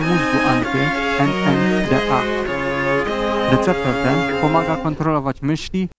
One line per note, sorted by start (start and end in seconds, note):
0.00 0.62 C4
0.00 0.62 D#4
0.00 0.63 D#5
0.00 0.61 G#5
0.62 1.23 C#4
0.62 0.94 F4
0.62 1.54 C#5
0.62 1.24 F5
0.94 1.25 G#4
1.24 1.85 F#3
1.24 1.54 A#4
1.24 2.45 D#5
1.54 1.84 D#4
1.54 1.68 C5
1.68 1.84 A#4
1.84 2.45 G#3
1.84 2.14 G#4
1.84 2.46 C5
2.15 2.45 F#4
2.45 3.04 C#3
2.45 3.07 F4
2.45 4.88 G#4
2.45 3.04 C#5
3.04 3.64 G#3
3.04 3.68 C4
3.04 3.64 D#5
3.67 4.89 C#3
3.67 4.29 C#4
3.67 4.89 F5
4.31 4.92 C4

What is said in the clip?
mózgu anty NMDA. Receptor ten pomaga kontrolować myśli,